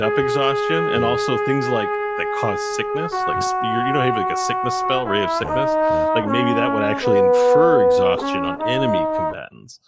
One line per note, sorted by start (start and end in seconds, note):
0.01 3.11 G#4
3.11 5.05 F#4
5.05 5.44 E4
5.48 6.26 D#4
6.26 7.00 C#4
7.00 8.17 B3
8.20 8.58 C#4
8.58 9.34 D#4